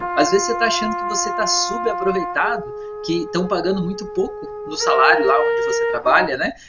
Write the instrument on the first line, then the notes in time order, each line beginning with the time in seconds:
trombone
0.00 F4
2.39 G#4
4.79 A#4
6.03 D#4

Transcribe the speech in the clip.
Às vezes você está achando que você está subaproveitado, que estão pagando muito pouco no salário lá onde você trabalha, né?